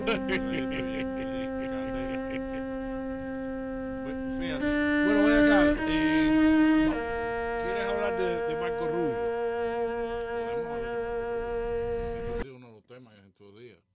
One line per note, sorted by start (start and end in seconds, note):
0.00 4.60 C4
4.60 5.76 D4
5.77 6.92 D#4
6.92 12.40 A#3